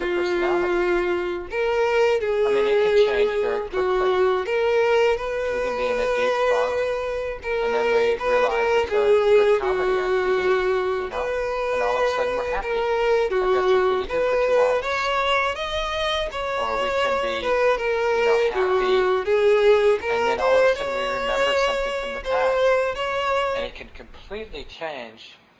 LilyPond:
\new Staff \with { instrumentName = "violin" } { \time 4/4 \tempo 4 = 81 f'2 ais'4 gis'4~ | gis'4 fis'4 ais'4 b'4~ | b'2 ais'4 b'8 ais'8 | gis'4 fis'2 b'4~ |
b'4 ais'4 fis'4 b'4 | cis''4 dis''4 cis''4. b'8 | ais'4 fis'4 gis'4 ais'8 c''8 | cis''2 c''4 cis''4 | }